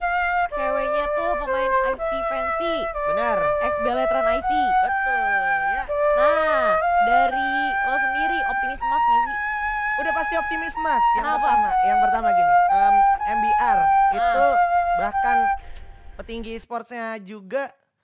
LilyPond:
\new Staff \with { instrumentName = "flute" } { \time 4/4 \tempo 4 = 123 f''4 d''2 c''4 | e''2 d''2 | e''4 fis''4 g''2 | d''4 dis''4 f''4 g''4~ |
g''2 ais''4 gis''4~ | gis''2 ais''4 gis''4 | fis''4 f''4 g''4 gis''4 | g''4 f''2 g''4 | }